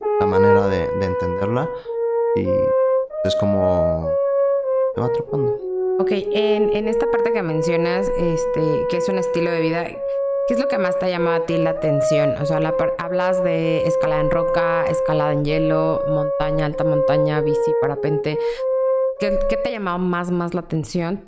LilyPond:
\new Staff \with { instrumentName = "horn" } { \time 4/4 \tempo 4 = 97 gis'8 ais'8 b'2 ais'4 | c''4 dis''4. cis''4 c''8 | ais'8 gis'8 fis'4 gis'4 ais'4 | b'1 |
cis''2 b'8 cis''8 dis''4 | cis''8 c''8 cis''4 c''2~ | c''4 cis''2 c''4 | ais'4 gis'8 ais'8 c''4 cis''4 | }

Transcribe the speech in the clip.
la manera de, de entenderla y es como te va atrapando. Ok, en, en esta parte que mencionas, este, que es un estilo de vida, ¿Qué es lo que más te ha llamado a ti la atención? O sea, hablas de escalada en roca, escalada en hielo, montaña, alta montaña, bici, parapente. ¿Qué, qué te ha llamado más, más la atención?